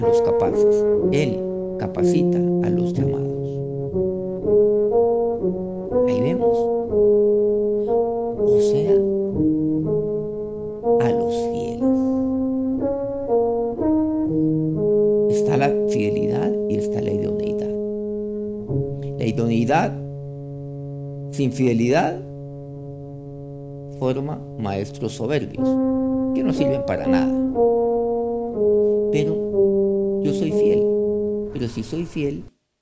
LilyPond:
\new Staff \with { instrumentName = "tuba" } { \time 4/4 \tempo 4 = 61 ais8 gis8 fis4 f4 cis4 | fis8 gis8 ais8 fis8 b8 ais8 gis4 | ais8 gis8 g8 dis8 gis4 ais4 | c'4 cis'8 ais8 dis'8 dis8 gis4~ |
gis2. cis4~ | cis1~ | cis2 c'4 cis'8 c'8 | ais4 gis4 g4 gis4 | }